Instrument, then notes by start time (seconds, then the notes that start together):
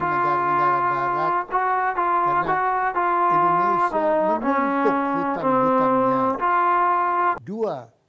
trombone
0.00 F4
1.51 F#4
1.96 F4
2.47 F#4
2.94 F4
3.91 D#4
4.42 C#4
5.40 C4
6.39 F4